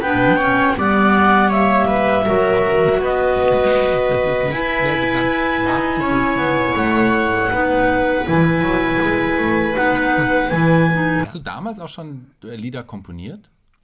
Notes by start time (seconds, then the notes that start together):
0.00 B3 D4 B4 G5
0.36 C#4 C#5
0.76 G3 B3 D5 F#5
1.48 A#3 C#5 E5
1.86 B4
2.25 F#3 F#4 A#4
2.99 B3 B4 D#5
4.50 E4 G#5
5.64 D#4
5.99 C#4 C#5
6.37 B3
6.75 A3 F#5
7.50 B3 D#4 B4
8.25 E3 E4 G#5
8.61 F#3
9.02 G#3
9.38 A3
9.74 B3 D#4 F#5
10.49 E3 E4 G#5
10.93 D#4